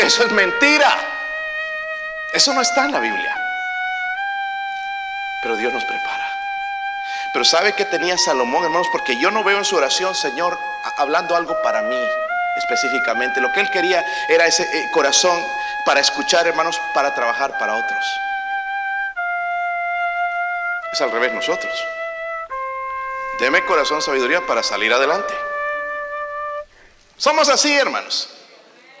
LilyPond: \new Staff \with { instrumentName = "trumpet" } { \time 4/4 \tempo 4 = 72 ais'4 dis''2 f''8 gis''8 | fis''4 g''2.~ | g''4.~ g''16 ais''4 gis''4~ gis''16~ | gis''4.~ gis''16 dis''4 f''4 g''16~ |
g''8. gis''2.~ gis''16~ | gis''4 g''2 f''4~ | f''4 e''2 c''4~ | c''2 d''2 | }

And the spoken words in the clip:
eso es mentira. Eso no está en la Biblia. Pero Dios nos prepara. Pero ¿sabe que tenía Salomón, hermanos? Porque yo no veo en su oración, Señor, hablando algo para mí específicamente. Lo que él quería era ese eh, corazón para escuchar, hermanos, para trabajar para otros. Es al revés nosotros. Deme corazón sabiduría para salir adelante. Somos así, hermanos.